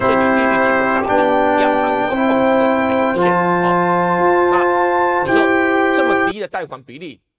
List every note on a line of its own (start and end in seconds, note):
0.00 1.04 C4
0.00 1.04 E4
0.00 2.08 G4
0.00 1.04 C5
1.07 2.10 B3
1.07 2.12 D4
1.07 3.18 G5
2.08 3.14 C4
2.08 3.16 E4
2.08 6.29 C5
3.14 4.18 F3
3.14 5.27 F4
3.20 5.26 A5
4.18 5.23 F4
5.26 6.31 E4
5.26 6.31 G4
5.26 6.31 G5